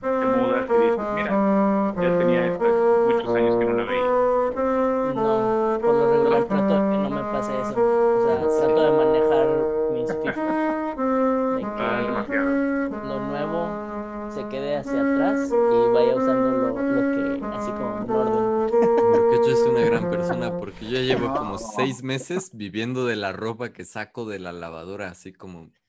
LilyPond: \new Staff \with { instrumentName = "bassoon" } { \time 4/4 \tempo 4 = 93 c'4 ais8 gis8 g4 f4 | ais4 ais,4 b4 c'4 | a4 ais4 g4 gis4 | ais4 dis2. |
dis'4 c'4 gis4 cis'4 | gis2. cis'4 | ais4 c'4 cis'4 gis4 | a4 ais2 f4 | }